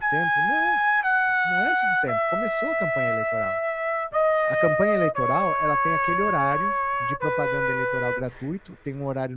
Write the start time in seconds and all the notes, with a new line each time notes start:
0.00 G#5
1.03 F#5
2.07 E5
4.12 D#5
5.14 C#5
7.20 B4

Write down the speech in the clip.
tempo? Não, não é antes do tempo. Começou a campanha eleitoral. A campanha eleitoral, ela tem aquele horário de propaganda eleitoral gratuito, tem um horário